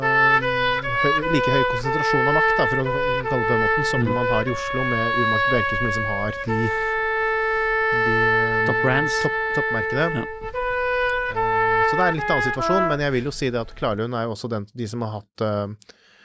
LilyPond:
\new Staff \with { instrumentName = "oboe" } { \time 4/4 \tempo 4 = 148 a'4 b'4 cis''4 b'4~ | b'8 a'2~ a'8 b'4 | a'2 b'4 cis''4~ | cis''1 |
a'1~ | a'1~ | a'2 b'2 | a'2 gis'4 e'4 | }